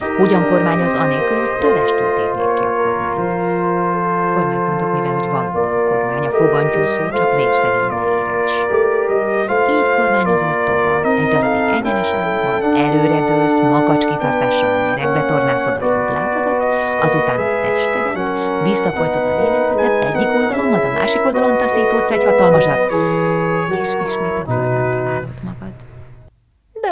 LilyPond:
<<
  \new Staff \with { instrumentName = "trumpet" } { \time 4/4 \tempo 4 = 76 dis''2. cis''4 | c''2. d''4 | dis''4 f''4 d''4. dis''8 | f''4 d''4 dis''8 f''8 g''4 |
fis''2 g''4 fis''4 | d''4 dis''4 e''4 fis''4~ | fis''4 gis''8 fis''8 e''4 dis''4 | e''8 dis''8 cis''2 b'4 | }
  \new Staff \with { instrumentName = "horn" } { \time 4/4 ais'4 c''2~ c''8 ais'8~ | ais'4 a'2 ais'4~ | ais'4 c''4 ais'2 | c''4 ais'4. a'8 ais'8 a'8~ |
a'2 b'4 cis''4 | b'2. ais'4 | b'4. ais'8 gis'8 ais'8 b'4~ | b'2 ais'4 fis'4 | }
  \new Staff \with { instrumentName = "trombone" } { \time 4/4 g'2 f'2~ | f'1 | g'4 f'2 g'4 | f'2 dis'4 e'4 |
d'2. cis'4 | fis'2 gis'4 cis'4 | dis'2 e'4 fis'4 | b4 gis'4 fis'8 e'8 dis'4 | }
  \new Staff \with { instrumentName = "tuba" } { \time 4/4 dis'8 d'8 c'8 ais8 a4 ais4 | f2. ais4 | a8 g8 a4 ais4 a8 g8 | a4 ais4 c'4 cis'4 |
d'2 b4 ais4 | b4. ais8 gis4 fis4 | b8 ais8 gis8 b8 cis'4 b8 a8 | gis8 fis8 e4 fis4 b,4 | }
>>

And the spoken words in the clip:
hogyan kormányoz anélkül, hogy tövestül tépnéd ki a kormányt, Kormányt mondok, mivel hogy valóban kormány, a fogantyú szó csak vérszegény leírás. Így kormányozol tova, egy darabig egyenesen, majd előredőlsz, magacs kitartással a nyerekbe tornászod a jobb lábadat, azután a testedet, visszafolytod a lélegzeted, egyik oldalon, majd a másik oldalon taszítódsz egy hatalmasat, és ismét a földön találod magad. De